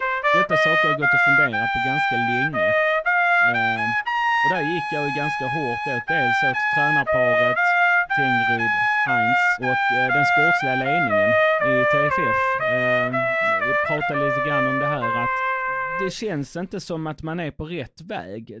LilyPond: \new Staff \with { instrumentName = "trumpet" } { \time 4/4 \tempo 4 = 119 c''8 d''8 dis''4 f''4 g''4~ | g''4 dis''4 f''4 g''8 gis''8 | ais''4 gis''2. | g''4 gis''4 dis''4 f''4 |
g''4 gis''4 f''4 g''4 | f''4 g''8 f''8 dis''4 d''4 | c''4 dis''4 e''4 d''8 e''16 f''16 | d''4.~ d''16 c''2~ c''16 | }